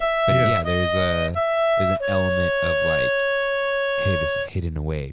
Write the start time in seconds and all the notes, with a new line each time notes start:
0.00 E5
0.64 D#5
1.34 E5
2.00 C#5